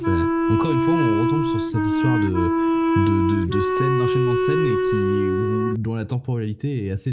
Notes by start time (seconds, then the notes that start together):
0.00 E4
1.72 D#4
2.31 E4
3.48 F#4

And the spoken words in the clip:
Ça. Encore une fois, on retombe sur cette histoire de, de, de, de scènes, d'enchaînement de scènes et qui, où, dont la temporalité est assez